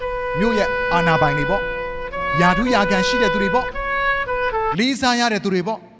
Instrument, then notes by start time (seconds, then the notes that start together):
oboe
0.00 B4
2.11 C#5
2.65 B4
3.73 C#5
4.26 B4
4.52 A4